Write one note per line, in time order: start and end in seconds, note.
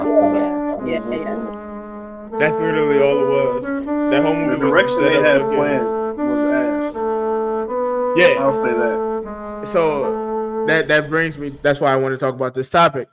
0.00 0.77 D4
0.77 2.30 G#3
2.30 3.07 A3
3.07 3.61 B3
3.61 3.80 C#4
3.85 4.59 D4
4.59 5.36 B3
5.37 6.14 A3
6.16 6.93 D4
6.93 7.67 A3
7.67 8.44 B3
8.44 9.21 A3
9.24 10.00 G#3
10.00 10.77 A3